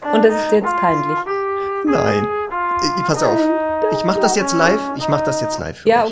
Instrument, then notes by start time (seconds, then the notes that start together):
trombone
0.03 D4
0.28 D#4
0.64 F4
1.26 G4
1.87 G#4
2.50 F4
3.15 D#4
4.38 C#4
4.99 D#4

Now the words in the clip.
Und das ist jetzt peinlich. Nein. Ich, pass auf. Ich mache das jetzt live. Ich mache das jetzt live für Ja, euch.